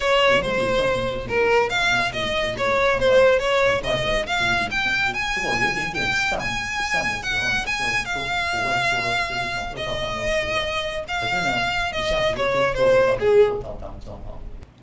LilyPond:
\new Staff \with { instrumentName = "violin" } { \time 4/4 \tempo 4 = 141 cis''4 c''2 ais'4 | f''4 dis''4 cis''4 c''4 | cis''4 dis''4 f''4 g''4 | gis''2 g''4 gis''4~ |
gis''4 fis''4 gis''4 f''4~ | f''2. dis''4~ | dis''2 f''2 | dis''4 cis''4 c''4 gis'4 | }